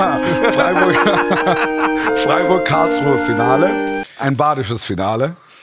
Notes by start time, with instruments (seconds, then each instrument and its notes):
0.00 tuba C4, clarinet D#4, horn C5, trumpet G#5
0.69 tuba D4, clarinet F4, horn A#4
1.34 tuba D#4, clarinet D#4, trumpet G5
2.03 tuba A3, horn C5, trumpet F5
2.69 tuba A#3, clarinet D4, horn A#4
3.39 tuba G3, trumpet G5